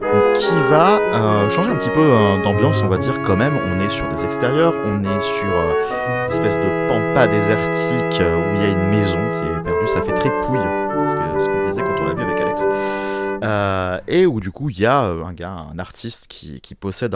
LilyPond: <<
  \new Staff \with { instrumentName = "trumpet" } { \time 4/4 \tempo 4 = 143 gis'4 ais'4 b'4 cis''4 | dis''2. cis''4~ | cis''2 gis'2 | cis''2 dis''4 e''4~ |
e''1~ | e''2. c''4 | d''8 c''8 b'4 a'4 b'4 | c''4 d''4 b'2 | }
  \new Staff \with { instrumentName = "horn" } { \time 4/4 dis'8 f'8 g'4 gis'2 | ais'4 gis'4. fis'8 e'4~ | e'1 | gis'4 a'4 b'2~ |
b'1~ | b'2. a'4~ | a'4 g'4 fis'4 g'4~ | g'4 a'4 g'2 | }
  \new Staff \with { instrumentName = "trombone" } { \time 4/4 b4 cis'4 dis'4 cis'4~ | cis'2 c'4 cis'4~ | cis'1 | e'4. fis'4. gis'4~ |
gis'1~ | gis'2. e'4 | d'1 | e'4 d'2. | }
  \new Staff \with { instrumentName = "tuba" } { \time 4/4 gis2~ gis8 fis8 f4 | fis4 gis4 gis,4 cis4~ | cis1 | cis'4 a4 b8 b,8 e4~ |
e1~ | e2. a8 g8 | fis4 g4 d4 g4 | fis8 e8 fis4 g2 | }
>>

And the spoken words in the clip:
Qui va euh, changer un petit peu euh, d'ambiance, on va dire quand même. On est sur des extérieurs, on est sur une espèce de pampa désertique où il y a une maison qui est perdue. Ça fait très pouille ce qu'on disait quand on l'a vu avec Alex. Euh, et où du coup il y a euh, un gars, un artiste qui, possède